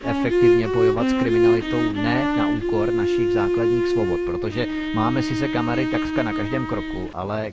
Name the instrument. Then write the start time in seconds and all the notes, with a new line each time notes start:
viola
0.02 C#4
0.29 F4
0.65 F#4
0.98 C4
1.27 F4
1.61 D#4
1.95 D4
2.60 F4
4.50 D#4